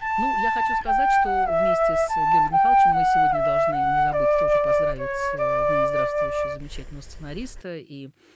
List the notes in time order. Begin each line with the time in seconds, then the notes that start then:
0.00 A5
0.86 G5
1.25 F#5
1.46 E5
2.08 A5
2.51 G5
2.92 F#5
3.33 E5
3.72 F#5
4.12 D5
4.97 C#5
5.37 D5